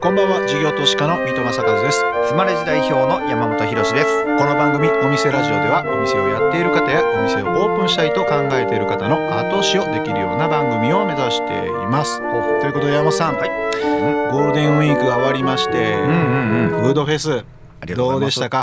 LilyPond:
<<
  \new Staff \with { instrumentName = "trumpet" } { \time 4/4 \tempo 4 = 113 d''2 dis''4 f''4 | g''2~ g''8 f''8 e''4 | f''4 e''4 f''4 e''4 | f''4 g''4 f''2~ |
f''4 g''2 f''4~ | f''2 d''2~ | d''4 e''4 fis''4 e''4 | d''4 cis''4 b'2 | }
  \new Staff \with { instrumentName = "horn" } { \time 4/4 b'2 c''2 | d''4 c''4 a'2~ | a'2. g'4 | a'4 ais'4 a'4 d''4 |
ais'1~ | ais'2. f'4 | ais'4 b'8 a'4. b'8 cis''8 | fis'8 gis'8 a'2 gis'4 | }
  \new Staff \with { instrumentName = "trombone" } { \time 4/4 g'2. f'4~ | f'4 dis'4 d'4 cis'4 | d'4 cis'4 d'4 c'4~ | c'8 f'4 e'8 f'4 ais'4 |
d'4 dis'2 d'4~ | d'2 f'4 d'4 | g'4 e'4 d'4. cis'8 | d'8 e'8 fis'2 e'8 dis'8 | }
  \new Staff \with { instrumentName = "tuba" } { \time 4/4 g2 c'4 a4 | ais4 c'4 d'4 a4 | d'4 a4 d4 ais8 c'8 | a8 d'8 ais8 c'8 f4 ais8 gis8 |
g4 dis8 f8 g8 dis8 ais4~ | ais2.~ ais8 a8 | ais8 g8 cis'4 d'4 gis8 ais8 | b4 fis8 e8 d8 b,8 e4 | }
>>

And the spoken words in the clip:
こんばんは事業投資家の三戸正和です。スマレジ代表の山本博です。この番組お店ラジオではお店をやっている方やお店をオープンしたいと考えている方の後押しをできるような番組を目指しています。ほうほう。ということで山本さん、はい。うん。ゴールデンウィークが終わりまして、うんうんうん。フードフェスどうでしたか？